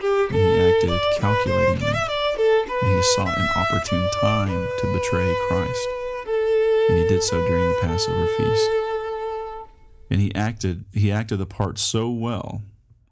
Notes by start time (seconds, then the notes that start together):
0.00 G4
0.32 A4
0.88 D5
1.22 B4
1.46 C5
1.80 D5
1.93 E5
2.08 D5
2.36 A4
2.68 B4
3.25 E5
3.87 D5
4.47 B4
6.25 A4
7.27 B4
7.86 A4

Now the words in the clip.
and he acted calculatingly and he sought an opportune time to betray Christ. And he did so during the Passover feast. And he acted he acted the part so well